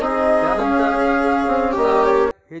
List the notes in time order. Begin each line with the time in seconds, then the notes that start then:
0.00 C4 D#4 G#4 D#5
0.58 C#4 F5
1.47 C4
1.71 A#3 G4 D#5
2.04 C#5